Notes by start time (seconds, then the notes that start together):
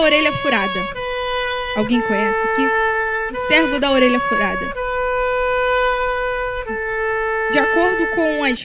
0.00 C#5
0.94 B4
1.92 A4
3.33 B4
3.81 C#5
4.74 B4
6.65 A4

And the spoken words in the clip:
orelha furada. Alguém conhece aqui? O servo da orelha furada. De acordo com as